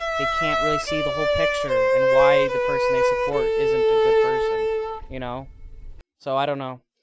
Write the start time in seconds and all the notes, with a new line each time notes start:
0.00 E5
0.86 D5
1.67 C5
2.48 B4
3.33 A4